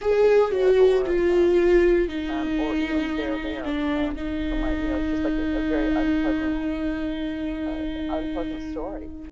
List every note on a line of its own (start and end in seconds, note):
0.00 0.51 G#4
0.51 1.03 F#4
1.06 2.08 F4
2.08 3.63 D#4
3.64 4.15 D4
4.15 9.30 D#4